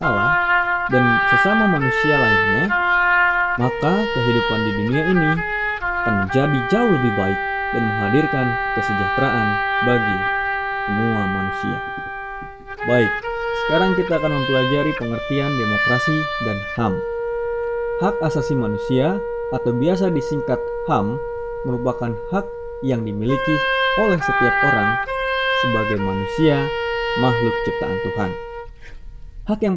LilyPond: \new Staff \with { instrumentName = "oboe" } { \time 4/4 \tempo 4 = 67 f'4 g'4 a'4 f'4 | ais'4. gis'16 g'16 gis'8 f'8 g'4~ | g'1~ | g'2~ g'16 gis'8 ais'4 c''16~ |
c''8. d''2 ais'4~ ais'16~ | ais'1~ | ais'2 c''4 g'4 | c''4 ais'2. | }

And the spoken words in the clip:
Allah dan sesama manusia lainnya, maka kehidupan di dunia ini akan menjadi jauh lebih baik dan menghadirkan kesejahteraan bagi semua manusia. Baik, Sekarang kita akan mempelajari pengertian demokrasi dan HAM. Hak asasi manusia atau biasa disingkat HAM merupakan hak yang dimiliki oleh setiap orang sebagai manusia makhluk ciptaan Tuhan. Hak yang